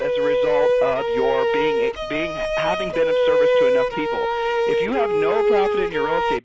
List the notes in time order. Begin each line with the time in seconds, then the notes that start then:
0.00 B4
0.95 A#4
1.95 D#5
2.92 B4
3.90 A#4
4.92 G#4
5.92 A#4